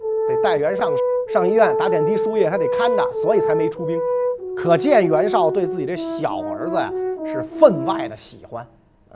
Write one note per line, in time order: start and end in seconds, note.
0.00 0.62 A4
0.64 1.26 B4
1.26 2.51 A4
2.51 3.12 B4
3.12 3.74 A4
3.75 4.38 B4
4.38 5.93 F#4
5.93 6.24 E4
6.28 6.57 D#4
6.57 6.88 E4
6.88 7.16 F#4
7.16 7.48 D#4
7.50 8.12 E4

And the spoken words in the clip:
得带袁尚上医院打点滴输液，他得看着，所以才没出兵。可见袁绍对自己的小儿子呀是分外的喜欢，